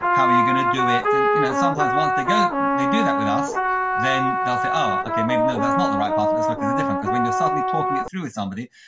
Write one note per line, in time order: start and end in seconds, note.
0.01 0.77 F4
0.77 1.02 F#4
1.04 1.50 G#4
1.50 1.76 C#4
1.78 2.26 F#4
2.26 2.51 F4
2.51 3.52 C#4
3.55 5.06 F#4
5.07 5.28 E4
5.28 5.54 D#4
5.56 6.06 C#4
6.06 6.57 D#4
6.57 7.05 C#4
7.05 8.06 F#4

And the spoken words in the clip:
How are you going to do it? And, you know, sometimes once they go, they do that with us then they'll say, oh, okay, maybe no, that's not the right path. Let's look at a different. Because when you're suddenly talking it through with somebody,